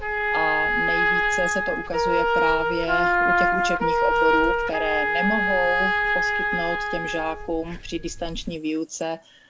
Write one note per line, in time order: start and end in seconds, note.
0.00 1.87 G#4
1.93 2.86 A#4
2.87 3.80 F4
3.80 4.71 A#4
4.71 7.52 G#4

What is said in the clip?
A nejvíce se to ukazuje právě u těch učebních oborů, které nemohou poskytnout těm žákům při distanční výuce